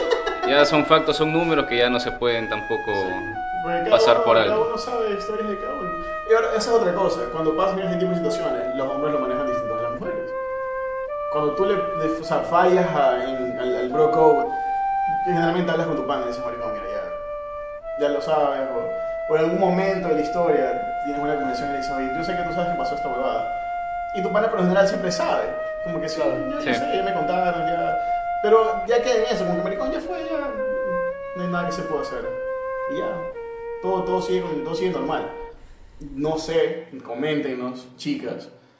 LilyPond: \new Staff \with { instrumentName = "flute" } { \time 4/4 \tempo 4 = 54 e''4 fis''4 gis''4 fis''8 e''8 | dis''2. e''4 | d''4 c''4 d''4 e''4~ | e''8 f''8 g''4 d''2 |
e''2 f''2~ | f''2 dis''2 | f''2 dis''4 cis''8 c''8 | cis''4 c''4 ais'2 | }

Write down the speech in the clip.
ya son factos, son números que ya no se pueden tampoco cada pasar uno, por Cada algo. uno sabe historias de cada uno. Y ahora, esa es otra cosa. Cuando pasan ese tipo de situaciones, los hombres lo manejan distintos a las mujeres. Cuando tú le, le- o sea, fallas a- en- al, al bro code generalmente hablas con tu pana y dices, maricón, mira, ya, ya lo sabes, o, o en algún momento de la historia tienes una conversación y le dices, oye, yo sé que tú sabes que pasó esta huevada. Y tu pana por lo general siempre sabe, como que sí, Claro. ya, Sí. sé, ya me contaron, ya... Pero ya queda en eso, como que maricón, ya fue, ya no hay nada que se pueda hacer. Y ya, todo, todo, sigue, todo sigue normal. No sé, coméntenos, chicas,